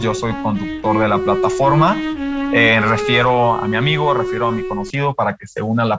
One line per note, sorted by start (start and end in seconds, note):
0.00 0.26 F#4
0.26 0.54 C#4
0.55 0.82 D#4
0.85 1.08 E4
1.08 1.62 F#4
1.64 1.89 E4
1.89 2.15 D#4
2.15 2.70 C#4
2.74 3.25 G#4
3.25 4.88 F#4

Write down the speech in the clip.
Yo soy conductor de la plataforma. Eh, refiero a mi amigo, refiero a mi conocido para que se una a la